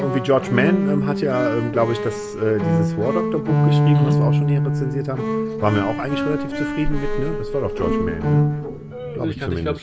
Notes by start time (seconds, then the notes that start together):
0.00 F#3
0.45 G3
1.31 D4
1.76 G#3
2.60 E3
3.04 A3
3.46 D3
5.17 A3
5.65 D4
6.06 C#4
6.50 D4
6.91 G#3
7.82 A3
8.22 D3